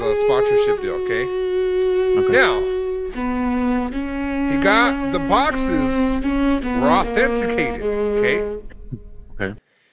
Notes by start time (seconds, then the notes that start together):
0.00 G#4
0.77 F#4
3.15 B3
3.92 C#4
5.50 C4
6.22 C#4
6.62 B3
7.03 A#3
7.80 G#3